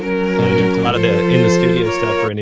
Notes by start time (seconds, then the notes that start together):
0.00 F#3 C#4 A#4
0.91 F3 F4 A4 C5
1.81 A#3 A#4 C#5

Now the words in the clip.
You Oh, know, yeah, just a lot of the in the studio stuff for any